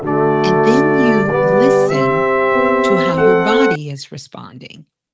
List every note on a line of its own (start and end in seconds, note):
0.00 1.27 D3
0.00 1.28 A3
0.00 1.25 F#4
0.00 1.88 D5
1.28 1.91 G3
1.28 1.91 B3
1.28 3.14 G4
1.88 2.53 C4
1.88 3.76 C4
1.88 3.13 E5
2.53 3.15 B3
3.14 3.76 A3
3.14 3.76 A4
3.14 3.76 F#5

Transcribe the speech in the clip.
And then you listen to how your body is responding